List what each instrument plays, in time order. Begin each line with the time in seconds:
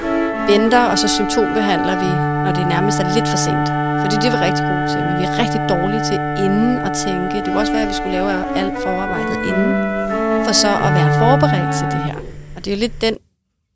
0.00 double bass C#4, viola E4, trumpet A4, flute E5
0.33 double bass A3, viola C#4
0.69 double bass D4, viola D4, flute F#5
2.03 double bass D3
7.43 double bass D4
8.43 double bass C#4
8.73 double bass B3, trumpet B4
9.13 double bass A3
9.46 double bass G3, flute E5
10.09 double bass A3, viola C#4, trumpet A4
10.77 double bass D3, viola D4, flute F#5
11.45 viola C#4